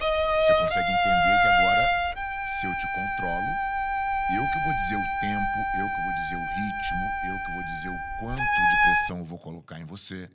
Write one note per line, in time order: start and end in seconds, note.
0.00 0.70 D#5
0.70 2.15 F5
2.15 8.36 G5
8.37 9.10 G#5